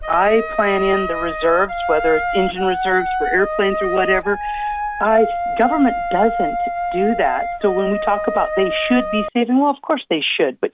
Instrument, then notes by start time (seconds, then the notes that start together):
flute
0.01 D#5
1.67 F5
2.55 F#5
3.36 D#5
4.23 G#5
5.08 F5
7.59 D#5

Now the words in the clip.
I plan in the reserves, whether it's engine reserves for airplanes or whatever. I government doesn't do that. So when we talk about they should be saving, well, of course they should, but